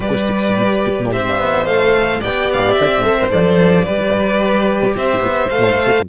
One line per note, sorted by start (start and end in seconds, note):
0.00 1.09 G3
0.00 1.64 G4
0.00 1.10 B4
0.00 1.10 D5
1.12 1.38 C4
1.12 2.20 C5
1.12 1.66 E5
1.38 1.65 B3
1.65 2.20 A3
1.65 2.21 A4
1.65 2.21 F5
2.20 2.76 B3
2.20 3.02 G4
2.20 3.03 D5
2.20 2.50 G5
2.53 2.71 F5
2.71 3.32 C4
2.71 3.26 E5
3.02 3.16 A4
3.02 3.84 C5
3.16 3.29 A#4
3.29 3.86 F3
3.29 3.84 A4
3.29 4.96 D5
3.84 4.96 G3
3.84 5.51 G4
3.84 4.94 B4
4.96 5.19 C4
4.96 6.03 C5
4.96 5.49 E5
5.19 5.47 B3
5.49 6.03 A3
5.49 6.03 A4
5.49 6.03 F5